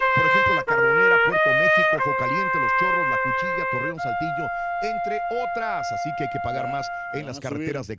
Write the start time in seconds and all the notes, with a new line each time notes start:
0.00 C5
0.67 A#4
1.31 D#5
1.98 C5
3.96 F5